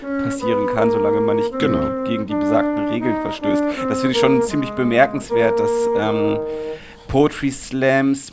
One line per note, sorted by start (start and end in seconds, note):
0.00 0.38 C#4
0.39 0.76 B3
0.76 1.50 A#3
1.50 2.25 C4
2.28 2.99 D4
2.99 3.36 D#4
3.41 3.75 D4
3.75 4.12 C4
4.12 4.48 A#3
4.48 5.23 G#3
5.28 6.02 A#3
6.02 6.77 D#3